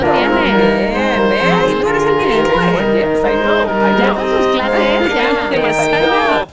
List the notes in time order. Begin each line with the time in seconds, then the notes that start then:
0.00 A#3 D4 F4 A#4
0.20 G#3 C4
0.45 G3 A#3 D#4
0.90 G#3 C5
1.15 G3 A#3
1.39 F3 C4 G#4
1.60 D#3
1.83 D3 F4 A#4
2.30 D#3 G4
2.55 F3 G#4
2.76 G3 D#4 A#4
3.02 D#3
3.23 G#3 C5
3.45 G#4
3.67 G3 A#4
3.92 G#4
4.15 C4 G4 D#5
4.60 G#3 C5 F5
5.06 A#3 D4 A#4
5.54 D#3 D#4 G5
6.02 D#4
6.25 D4